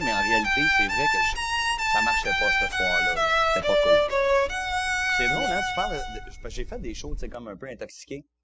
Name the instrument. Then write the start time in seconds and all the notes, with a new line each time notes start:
violin
0.00 A5
0.44 G5
0.88 A5
1.35 A#5
1.78 A5
2.24 G5
2.71 F#5
3.15 E5
3.63 D5
4.10 C#5
4.49 F#5